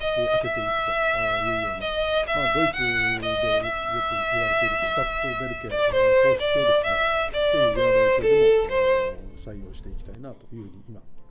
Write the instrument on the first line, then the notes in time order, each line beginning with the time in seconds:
violin
0.00 D#5
0.43 E5
1.80 D#5
2.27 E5
2.73 F#5
3.22 D#5
3.62 E5
5.70 D5
5.91 C5
6.39 D5
6.83 E5
7.33 D5
7.75 C5
8.22 A4
8.69 C5